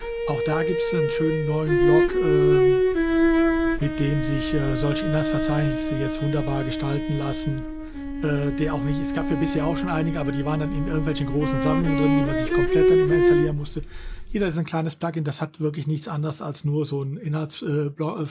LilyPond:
\new Staff \with { instrumentName = "viola" } { \time 4/4 \tempo 4 = 142 ais'1 | f'4 fis'2 e'4~ | e'4 dis'2.~ | dis'1~ |
dis'2~ dis'8. cis'4~ cis'16~ | cis'1~ | cis'2. c'4 | cis'4 dis'8 f'8 fis'4 f'4 | }